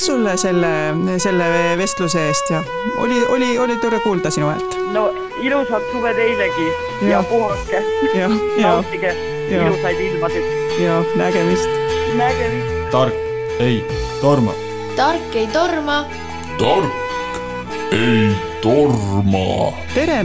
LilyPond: \new Staff \with { instrumentName = "violin" } { \time 4/4 \tempo 4 = 102 fis'2 b'4 cis''4~ | cis''8 b'4. ais'4 fis'4~ | fis'4 b'2.~ | b'4 a'4 gis'4 a'4~ |
a'1~ | a'1~ | a'1 | b'2 a'2 | }